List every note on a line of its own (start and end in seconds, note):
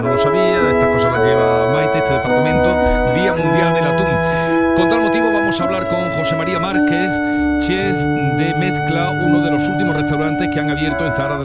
0.00 0.57 C#4
0.00 2.25 E4
0.00 1.11 G#4
0.00 1.13 E5
0.59 1.14 B3
1.13 2.24 A3
1.13 2.25 C#5
1.13 3.35 F#5
2.24 3.35 B3
2.24 3.38 D#4
2.24 5.59 B4
3.36 4.47 E3
3.36 6.70 E4
3.36 5.58 G#5
4.47 5.58 E4
5.58 6.70 C#4
5.58 11.41 A4
5.58 6.69 E5
6.70 7.81 D4
6.70 10.86 D4
6.70 11.41 F#5
7.82 9.21 D3
9.22 10.88 D4
10.86 11.41 C#4
10.86 11.41 E4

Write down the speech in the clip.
no lo sabía, estas cosas las lleva Maite, este departamento, Día Mundial del Atún. Con tal motivo vamos a hablar con José María Márquez, chef de Mezcla, uno de los últimos restaurantes que han abierto en Zara de